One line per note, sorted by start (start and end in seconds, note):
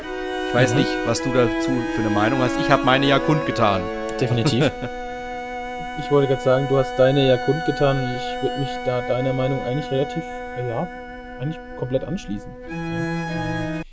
0.00 1.15 D#4
0.00 1.15 F#4
0.00 2.33 B4
0.00 1.17 F#5
1.15 4.60 E4
1.15 1.74 E4
1.15 3.49 G#5
1.76 2.33 D#4
2.33 2.88 C#4
2.33 4.62 C#5
2.88 3.45 B3
3.45 4.61 A3
3.45 12.68 F#5
4.60 12.70 B3
4.60 12.67 D#4
4.60 13.83 B4
12.67 13.83 E3
12.67 13.25 E4
12.67 13.83 G#5
13.28 13.83 D#4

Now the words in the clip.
Ich weiß mhm. nicht, was du dazu für eine Meinung hast. Ich habe meine ja kundgetan. Definitiv. ich wollte gerade sagen, du hast deine ja kundgetan und ich würde mich da deiner Meinung eigentlich relativ, äh, ja, eigentlich komplett anschließen. Ja, ähm,